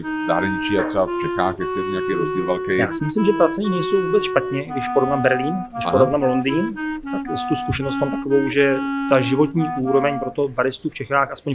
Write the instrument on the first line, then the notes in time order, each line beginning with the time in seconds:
clarinet
0.00 D#4
1.03 F4
1.57 F#4
2.87 E4
2.98 D#4
3.14 E4
3.60 F#4
4.66 B3
5.70 A#3
6.17 B3
6.46 E4
6.72 D#4
7.02 C#4
7.23 B3
7.77 C#4
8.26 D#4
8.54 C#4
9.54 B3
9.82 A#3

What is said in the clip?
v zahraničí a třeba v Čechách, jestli je to nějaký rozdíl velký. Já si myslím, že placení nejsou vůbec špatně, když porovnám Berlín, když Aha. porovnám Londýn, tak s tu zkušenost mám takovou, že ta životní úroveň pro to baristu v Čechách, aspoň